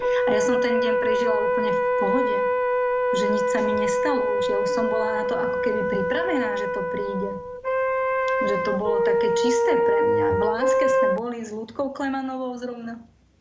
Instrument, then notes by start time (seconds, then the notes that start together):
horn
0.00 B4
7.63 C5
8.84 A#4
10.59 C5